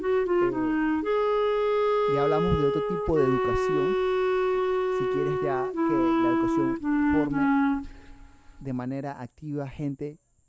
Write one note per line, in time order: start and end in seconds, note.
0.00 0.26 F#4
0.26 0.51 F4
0.51 1.02 D#4
1.02 3.11 G#4
3.13 5.73 F#4
5.73 6.78 E4
6.79 7.28 D4
7.28 7.80 C#4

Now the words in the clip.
eh, ya hablamos de otro tipo de educación. Si quieres ya que la educación forme de manera activa gente